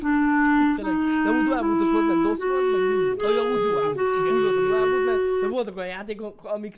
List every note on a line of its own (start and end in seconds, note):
0.00 0.79 D4
0.79 1.58 D#4
1.58 2.37 E4
2.37 3.16 F#4
3.16 3.95 G#4
3.95 5.53 F#4